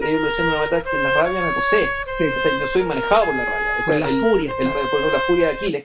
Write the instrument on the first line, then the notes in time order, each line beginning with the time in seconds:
oboe
0.00 A#4
0.85 C5
1.24 C#5
2.06 C5
2.78 A#4
3.20 G#4
4.01 A#4
4.47 C5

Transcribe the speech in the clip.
ellos lo decían de una manera que la rabia me posee. Sí. Yo soy manejado por la rabia. Esa Por es la el- furia, el- claro. por ejemplo, la furia de Aquiles,